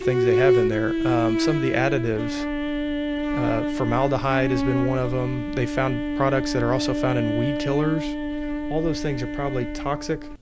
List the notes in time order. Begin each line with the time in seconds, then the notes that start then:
0.00 F#4
0.71 E4
2.16 D4
4.28 C#4
5.02 D4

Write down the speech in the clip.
things they have in there. Um, some of the additives uh, formaldehyde has been one of them. They found products that are also found in weed killers. All those things are probably toxic